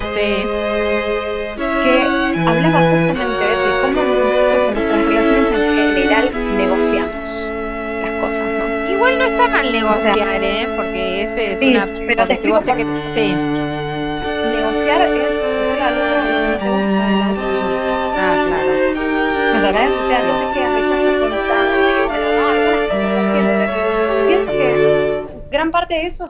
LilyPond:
<<
  \new Staff \with { instrumentName = "violin" } { \time 4/4 \tempo 4 = 76 dis''2 e''8 fis''8 gis''4 | fis''4 d''4 e''4 fis''4 | e''1~ | e''1 |
fis''1 | g''4 ais''4 a''2 | g''4 a''2 g''4 | f''4 e''2 d''4 | }
  \new Staff \with { instrumentName = "violin" } { \time 4/4 c''2 cis''4 b'4 | cis''4 b'4 a'2 | gis'4 a'2.~ | a'1~ |
a'2 d''2~ | d''2 dis''4 d''8 c''8 | ais'4 dis''4 d''4. cis''8 | d''2 cis''4 a'4 | }
  \new Staff \with { instrumentName = "viola" } { \time 4/4 gis'2 e'2 | fis'2 e'4 d'8 cis'8 | b4 cis'2.~ | cis'1 |
d'2 a'2 | d'4 g'2 fis'4 | g'2 fis'4 g'4 | a'4 ais'4 a'8 g'8 fis'4 | }
  \new Staff \with { instrumentName = "cello" } { \time 4/4 gis2 cis'4 e4 | ais4 b4 cis'4 d'4 | e'4 a2.~ | a1 |
d2 d'4. c'8 | ais8 a8 g4 c'4 d'8 dis'8~ | dis'8 d'8 c'4 d'4 e'4 | d'4 g4 a4 d4 | }
>>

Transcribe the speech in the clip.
Sí. Que hablaba justamente de cómo nosotros en nuestras relaciones en general negociamos las cosas, ¿no? Igual no está mal negociar, ¿eh? Porque ese es una... Pero te Sí. Negociar es decirle al otro lo que no te gusta de la otra persona. Ah, claro. ¿Me entendés? O sea, entonces que rechazo constante y bueno, ¿no? Algunas cosas así. Entonces, pienso que gran parte de eso